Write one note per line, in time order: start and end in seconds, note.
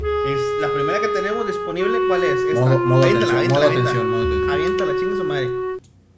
0.00 1.76 G#4
1.76 2.66 F#4
2.66 3.56 F4
3.59 5.79 F#4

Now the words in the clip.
es la primera que tenemos disponible, ¿cuál es? Esta. Modo, modo Aviéntala, atención, aviéntala, modo aviéntala. atención, modo atención. Aviéntala, chingue su madre.